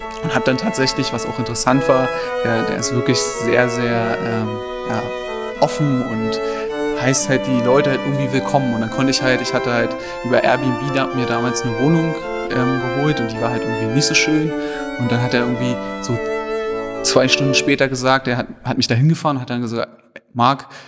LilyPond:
<<
  \new Staff \with { instrumentName = "violin" } { \time 4/4 \tempo 4 = 108 e''2. gis''4 | fis''4 e''2. | dis''2 e''2 | fis''8 e''8 d''2 g''4~ |
g''2 a''2 | g''2 f''8 g''4. | a''4 g''4 fis''2 | e''2. d''4 | }
  \new Staff \with { instrumentName = "viola" } { \time 4/4 cis''2. e''4 | dis''4 cis''2 ais'4 | b'2. a'4~ | a'4 b'2. |
c''2. d''4~ | d''4 c''4. d''8 c''8 ais'8 | a'2. b'4~ | b'4 a'4. g'8 fis'4 | }
  \new Staff \with { instrumentName = "horn" } { \time 4/4 a'2. b'4~ | b'8 a'8 gis'4 fis'2~ | fis'2 b4 cis'4 | d'1 |
e'8 f'8 g'8 e'8 f'2~ | f'4 e'4 f'4. e'8~ | e'2 d'2~ | d'2 cis'4 a4 | }
  \new Staff \with { instrumentName = "bassoon" } { \time 4/4 a2. e4 | b4 cis'8 b8 ais4 fis4 | b4. a8 gis4 a4 | d4 g2. |
c'8 d'8 e'8 c'8 f'8 e'8 d'8 c'8 | ais2 a8 ais8 c'4 | cis'2 d'8 cis'8 b8 a8 | g4 a4 a,4 d4 | }
>>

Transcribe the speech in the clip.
und habe dann tatsächlich, was auch interessant war, der, der ist wirklich sehr, sehr ähm, ja, offen und heißt halt die Leute halt irgendwie willkommen. Und dann konnte ich halt, ich hatte halt über Airbnb da, mir damals eine Wohnung ähm, geholt und die war halt irgendwie nicht so schön. Und dann hat er irgendwie so zwei Stunden später gesagt, er hat, hat mich da hingefahren hat dann gesagt, Marc,